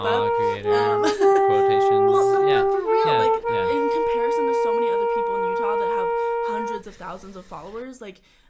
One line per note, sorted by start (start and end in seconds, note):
0.00 0.57 A#4
0.61 1.15 G#4
1.15 2.83 G4
2.83 3.39 A4
3.42 6.82 A#4